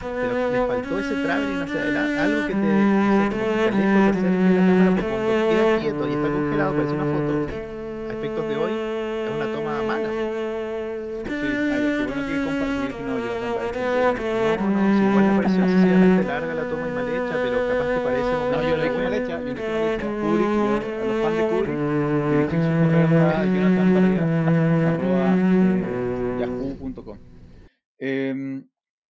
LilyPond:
\new Staff \with { instrumentName = "cello" } { \time 4/4 \tempo 4 = 72 b4 cis'4 d'4 g4 | a8 g8 fis4 a4 d4~ | d4 a2.~ | a4. d'4 cis'4 ais8~ |
ais8 b8 a8 g4 fis4 b8~ | b2.~ b8 a8 | gis4 a4 d4 e4 | fis4 e4 fis4 b,4 | }